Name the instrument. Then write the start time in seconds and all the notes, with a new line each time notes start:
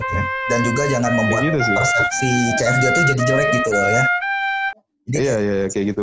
trumpet
0.00 C5
1.03 D#5
1.59 F5
2.11 G5
2.64 F5
3.18 D#5
3.71 F5
4.20 G5